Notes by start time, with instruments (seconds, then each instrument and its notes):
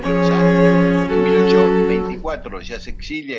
0.00 cello F3, viola C#4, violin G#4 C#5
1.07 cello F#3, violin F#4 A4